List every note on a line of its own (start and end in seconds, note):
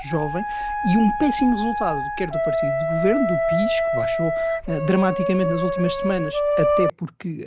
0.00 2.30 G#5
2.30 4.61 E5
4.66 6.33 C#5
6.33 6.90 D5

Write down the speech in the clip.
jovem, e um péssimo resultado, quer do partido do governo, do PIS, que baixou uh, dramaticamente nas últimas semanas, até porque